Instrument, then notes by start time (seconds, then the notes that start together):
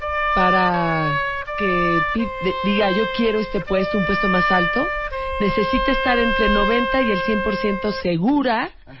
oboe
0.00 D5
0.72 C#5
1.46 D5
2.18 C5
3.66 D5
5.11 C5